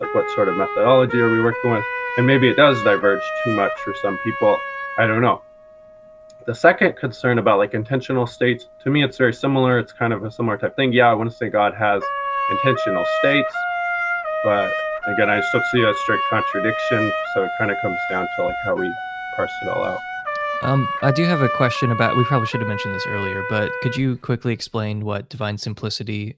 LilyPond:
\new Staff \with { instrumentName = "trumpet" } { \time 4/4 \tempo 4 = 80 gis'4. ais'8 b'4. cis''8 | dis''4 cis''2 dis''4~ | dis''1~ | dis''1 |
cis''4 dis''4 f''4 dis''4 | f''4 cis''4 dis''4 f''4~ | f''4 fis''2 d''8 cis''8 | d''4 cis''4 b'2 | }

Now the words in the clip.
Like what sort of methodology are we working with? and maybe it does diverge too much for some people. I don't know. The second concern about like intentional states, to me, it's very similar. It's kind of a similar type thing. Yeah, I want to say God has intentional states, but again, I just don't see a strict contradiction. So it kind of comes down to like how we parse it all out. Um, I do have a question about. We probably should have mentioned this earlier, but could you quickly explain what divine simplicity